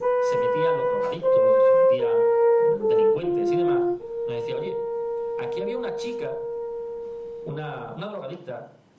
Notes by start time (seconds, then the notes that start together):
0.01 B4
1.21 C5
1.99 A#4
2.80 A4
3.22 F4
4.00 A#4